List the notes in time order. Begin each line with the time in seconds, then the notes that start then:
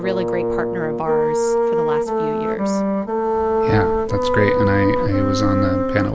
0.00 A#2
1.05 A#3
2.05 A3
2.56 G3
3.06 A3
4.07 B3
5.09 C4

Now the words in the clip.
really great partner of ours for the last few years. Yeah, that's great. And I, I was on the panel